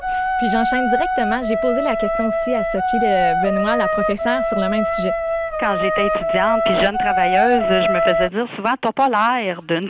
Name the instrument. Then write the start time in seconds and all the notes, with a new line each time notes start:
flute
0.00 F#5
1.40 E5
2.76 F#5
3.44 D#5
4.17 E5
5.50 D#5
6.20 E5
6.91 F#5
7.59 E5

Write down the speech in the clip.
Puis j'enchaîne directement. J'ai posé la question aussi à Sophie Benoît, la professeure, sur le même sujet quand j'étais étudiante puis jeune travailleuse, je me faisais dire souvent t'as pas l'air d'une